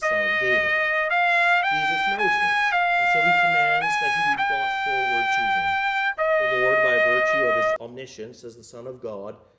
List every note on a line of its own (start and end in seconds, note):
0.01 1.10 D#5
1.10 1.62 F5
1.62 2.17 G5
2.18 2.72 G#5
2.72 3.81 F5
3.81 4.35 G#5
4.37 6.14 G5
6.17 7.76 D#5